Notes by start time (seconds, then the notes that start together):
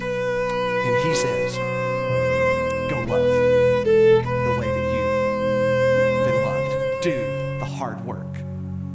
0.00 B4
1.52 C5
3.08 B4
3.85 A4
4.24 B4
4.61 C5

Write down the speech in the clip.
And He says, Go love the way that you've been loved. Do the hard work